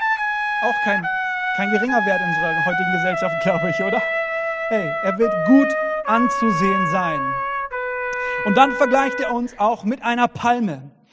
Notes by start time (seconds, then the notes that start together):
0.00 A5
0.17 G#5
1.03 F#5
1.87 G#5
2.70 F#5
3.11 E5
5.21 D#5
6.04 C#5
7.70 B4